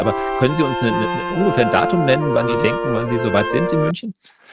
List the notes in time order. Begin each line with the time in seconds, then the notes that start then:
0.00 E4 G4 C5 G5
0.46 F4 A5
0.89 F3
1.33 A3 F5
2.19 A#3 A#4 D5
3.04 A3 C5
3.47 A#3 D5
3.70 A#4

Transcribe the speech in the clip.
Aber können Sie uns eine, eine, ungefähr ein Datum nennen, wann mhm. Sie denken, wann Sie soweit sind in München?